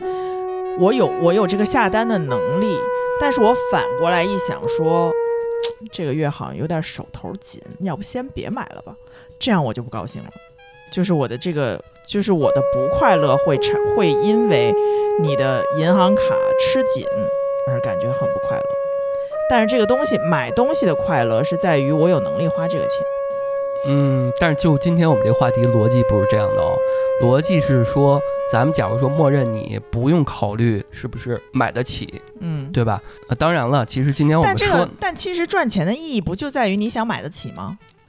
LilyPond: \new Staff \with { instrumentName = "horn" } { \time 4/4 \tempo 4 = 52 fis'2 b'2 | ais'4 b'2.~ | b'2~ b'8. cis''4 gis'16~ | gis'4~ gis'16 cis''8 c''4 cis''4~ cis''16~ |
cis''8. dis''4 cis''2~ cis''16~ | cis''4.~ cis''16 c''2 cis''16~ | cis''4.~ cis''16 gis'2~ gis'16~ | gis'1 | }